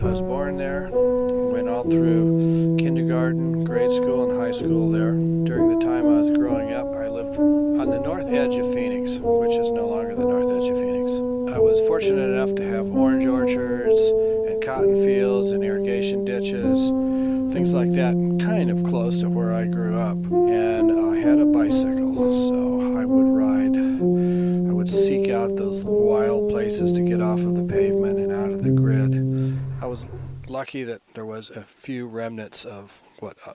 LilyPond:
\new Staff \with { instrumentName = "tuba" } { \time 4/4 \tempo 4 = 65 fis4 b4 e2 | b4 e4 e'8 d'8 cis'4 | d'8 cis'8 b4 ais4 b4~ | b8 a8 g4 c'8 b8 a4 |
g2 c'4 f4~ | f2 f'8 e'8 d'8 c'8 | b4 c'4 f4 g4 | gis4 f4 g4 c4 | }